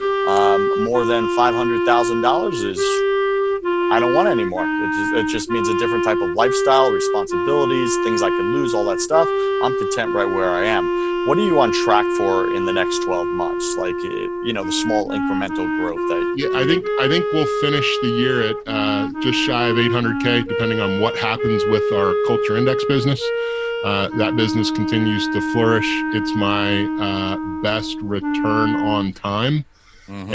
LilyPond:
\new Staff \with { instrumentName = "clarinet" } { \time 4/4 \tempo 4 = 66 g'4 f'2 g'4 | f'4 dis'4 f'4 g'4 | f'2 g'4 f'4~ | f'1 |
dis'8 cis'8 dis'8 f'8 fis'8 gis'4.~ | gis'8 cis'8 dis'8 f'8 cis'8 ais'4 gis'8~ | gis'4. ais'4 dis'4.~ | dis'2. d'4 | }